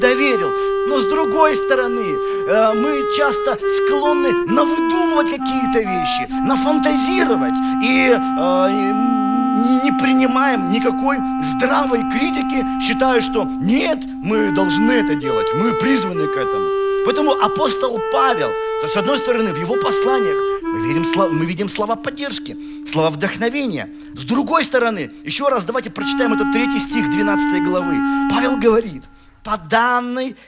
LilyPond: \new Staff \with { instrumentName = "clarinet" } { \time 4/4 \tempo 4 = 67 g'2. gis'4 | g'8 f'8 e'4 c'8 b8 c'4~ | c'1~ | c'1 |
d'4 a'4 g'2 | a'2 g'4 e'4 | d'1~ | d'4 cis'4 d'4 cis'4 | }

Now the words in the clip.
доверил. Но с другой стороны, э, мы часто склонны навыдумывать какие-то вещи, нафантазировать и э, не принимаем никакой здравой критики, считая, что нет, мы должны это делать, мы призваны к этому. Поэтому апостол Павел, то с одной стороны, в его посланиях мы, верим, мы видим слова поддержки, слова вдохновения. С другой стороны, еще раз давайте прочитаем этот третий стих 12 главы. Павел говорит, по данной